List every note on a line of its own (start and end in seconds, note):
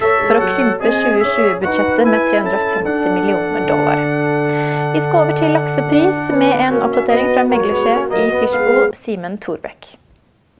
0.00 0.20 A3
0.00 0.80 A4
0.00 0.79 C#5
0.00 0.39 E5
0.21 0.40 G#3
0.39 0.80 F#3
0.39 0.79 F#5
0.79 1.21 C4
0.79 1.61 G#4
0.79 1.20 D#5
0.79 1.18 G#5
1.18 1.63 C#4
1.18 1.62 C#5
1.18 1.59 E5
1.62 2.03 D#4
1.62 2.03 F#4
1.62 2.41 B4
1.62 2.03 F#5
2.03 2.84 E4
2.03 2.43 E4
2.03 2.44 G#5
2.41 2.83 C#4
2.41 6.26 A4
2.41 2.84 A5
2.84 3.63 D4
2.84 6.68 D4
2.84 6.90 F#5
3.63 5.86 D3
5.87 6.28 D4
6.28 6.69 B3
6.28 6.68 B4
6.68 7.09 A#3
6.68 7.08 C#4
6.68 8.50 F#4
6.91 7.08 E5
7.08 7.47 B3
7.08 7.52 B3
7.08 7.48 D#5
7.47 7.71 F#3
7.47 7.68 A#3
7.47 8.09 C#5
7.69 7.92 G#3
7.69 7.89 B3
7.92 8.11 A#3
7.92 8.08 C#4
8.08 8.31 F#3
8.08 8.28 A#3
8.08 8.50 D#5
8.29 8.89 B3
8.29 8.51 B3
8.52 8.91 G#3
8.52 8.91 G#4
8.52 8.91 F5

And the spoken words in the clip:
for å krympe 2020-budsjettet med 350 millioner dollar. Vi skal over til laksepris med en oppdatering fra meglersjef i Fishbowl, Simen Thorbekk.